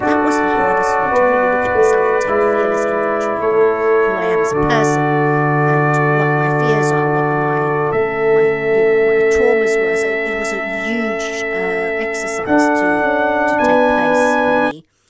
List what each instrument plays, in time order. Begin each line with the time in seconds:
0.00 tuba D4, trombone F#4, horn A4, trumpet D5
0.57 tuba C#4
1.11 tuba B3, horn B4
1.73 tuba A3
2.26 tuba G#3, trombone E4
3.39 tuba A3, horn A4, trumpet C#5
4.52 tuba D3, trombone F#4, trumpet D5
7.92 tuba A3, trombone C#4, trumpet E5
12.46 tuba D4, trombone D4, trumpet F#5
13.02 tuba C#4
13.58 tuba B3, horn B4, trumpet G#5